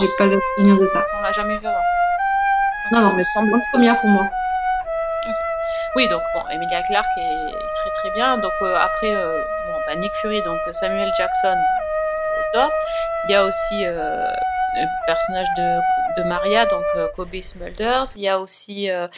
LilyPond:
\new Staff \with { instrumentName = "flute" } { \time 4/4 \tempo 4 = 112 c''4. d''8 dis''4 f''4 | g''4 gis''2 g''4 | fis''4 e''2 dis''8 e''8 | fis''2 dis''2~ |
dis''1 | e''4 fis''4 dis''2 | e''2 fis''2 | e''8 fis''16 g''16 fis''4 e''8 d''4. | }